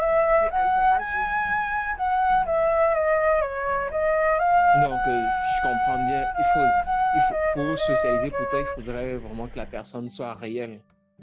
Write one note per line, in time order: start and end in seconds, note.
0.00 0.49 E5
0.50 0.98 F#5
0.98 1.96 G#5
1.96 2.45 F#5
2.45 2.94 E5
2.94 3.41 D#5
3.41 3.90 C#5
3.91 4.39 D#5
4.39 4.87 F5
4.88 6.34 F#5
6.34 6.82 F5
6.84 7.31 F#5
7.31 7.55 D#5
7.55 7.77 C#5
7.77 8.26 D#5
8.31 8.80 C#5